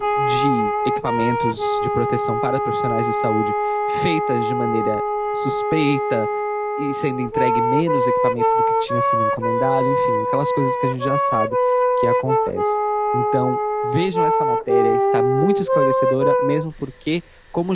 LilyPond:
\new Staff \with { instrumentName = "saxophone" } { \time 4/4 \tempo 4 = 115 gis'2 ais'4 gis'4~ | gis'1~ | gis'1~ | gis'2 a'4 b'4 |
a'4 cis''4 b'2~ | b'4 cis''4 b'4. a'8 | gis'2. a'4 | g'2 c''4 b'4 | }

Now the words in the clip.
de equipamentos de proteção para profissionais de saúde feitas de maneira suspeita e sendo entregue menos equipamento do que tinha sido encomendado, enfim, aquelas coisas que a gente já sabe que acontece. Então, vejam essa matéria, está muito esclarecedora, mesmo porque, como